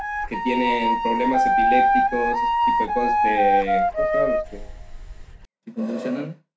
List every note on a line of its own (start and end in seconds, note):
0.00 0.26 G#5
0.32 1.33 A#5
1.33 2.07 G5
2.07 2.33 G#5
2.33 2.85 A#5
2.87 3.37 G#5
3.37 3.63 G5
3.66 3.92 F5
3.93 4.45 D#5